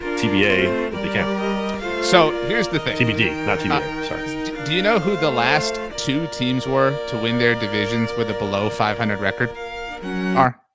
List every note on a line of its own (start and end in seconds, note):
0.00 0.46 A#3
0.00 0.45 D4
0.00 0.90 F4
0.00 0.46 A#4
0.45 0.92 A3
0.45 0.91 C4
0.45 0.91 C5
0.90 1.80 G3
0.90 1.82 G4
0.90 1.81 A#4
0.90 1.37 D5
1.37 1.78 D#5
1.78 2.26 A3
1.78 2.73 F4
1.78 2.25 C5
1.78 2.23 F5
2.25 2.73 A#3
2.25 4.98 A#4
2.25 2.72 D5
2.72 4.09 D#3
2.72 4.55 D#4
2.72 3.18 D#5
3.18 4.54 G5
4.09 4.54 D#4
4.54 4.99 D4
4.54 9.88 F4
4.54 5.90 F5
4.99 5.90 A3
4.99 5.90 C5
5.90 10.00 A#3
5.90 10.45 A#4
5.90 9.54 D5
9.54 10.00 F5
9.88 10.00 D4
10.01 10.45 F#3
10.01 10.45 C#4
10.01 10.45 F#5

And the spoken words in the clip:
TBA if they can. So here's the thing TBD, not TBA. Uh, sorry. Do you know who the last two teams were to win their divisions with a below 500 record are?